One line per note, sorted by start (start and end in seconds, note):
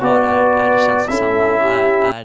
0.00 1.06 B3
0.00 1.05 F#4
0.00 1.09 B4
0.00 1.07 D5
1.07 2.12 C#4
1.07 2.12 E4
1.07 1.60 A4
1.07 2.12 E5
1.60 2.12 G4